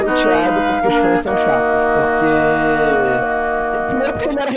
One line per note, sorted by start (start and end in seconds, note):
0.00 0.82 D#4
0.00 0.40 D#5
0.06 0.23 B3
0.06 0.42 F#4
0.23 0.43 A#3
0.42 0.81 G#3
0.42 0.82 B4
0.42 1.23 F5
0.81 1.21 A#3
0.81 1.23 D4
0.81 1.02 A#4
1.02 1.22 G#4
1.23 4.42 D#3
1.23 4.42 A#3
1.23 4.42 F#4
1.23 4.42 D#5